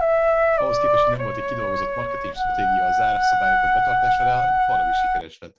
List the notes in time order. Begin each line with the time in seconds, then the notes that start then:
0.00 E5
0.57 D5
1.17 C#5
2.33 F#5